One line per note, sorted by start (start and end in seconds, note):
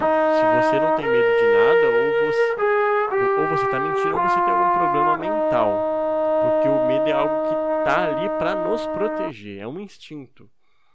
0.00 1.02 D#4
1.02 2.57 A#4
2.57 3.09 G#4
3.10 4.14 G4
4.16 5.19 F4
5.19 9.31 D#4